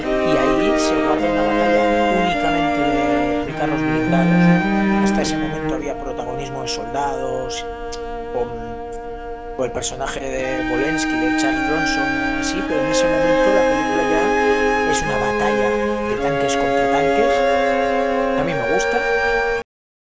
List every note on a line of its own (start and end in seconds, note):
0.00 0.60 C4
0.00 2.31 D#4
0.00 1.19 G4
0.00 1.17 D#5
0.60 1.17 A#3
1.17 2.31 G#3
1.17 2.31 C5
1.17 3.48 F5
2.31 3.47 A#3
2.31 3.47 D4
2.31 12.69 A#4
3.47 4.05 D#3
3.47 5.79 D#4
3.47 5.81 G5
4.06 4.61 F3
4.61 5.19 G3
5.26 5.79 D#3
5.79 10.39 A#3
5.79 10.37 D4
5.79 10.42 F5
10.37 14.99 D#4
10.37 11.55 D#4
10.37 12.67 G5
11.55 12.70 C#4
12.67 15.01 C4
12.67 13.86 C5
12.67 16.13 G#5
13.86 15.02 G#4
15.03 16.17 G#3
15.03 18.49 G#4
15.03 16.19 C5
16.17 17.32 C#4
16.17 19.62 C#5
16.17 18.47 F5
17.33 18.49 C4
18.47 19.62 A#3
18.47 19.62 A#4
18.47 19.62 G5